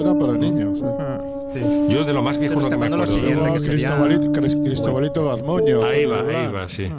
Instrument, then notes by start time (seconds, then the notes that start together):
tuba
0.00 D4
0.80 C#4
1.61 D4
3.19 D3
3.95 D4
4.75 C#4
5.54 A3